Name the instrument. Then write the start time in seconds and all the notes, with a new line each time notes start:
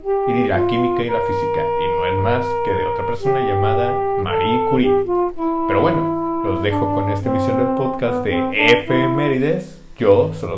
saxophone
0.00 G4
0.51 F4
1.06 A#4
3.18 G4
4.26 A4
4.79 G4
5.04 F4
5.33 E4
6.67 D4
7.20 C4
8.00 B3
8.28 C4
8.54 D4
8.84 E4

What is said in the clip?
y la química y la física, y no es más que de otra persona llamada Marie Curie. Pero bueno, los dejo con esta emisión del podcast de Efemérides. Yo solo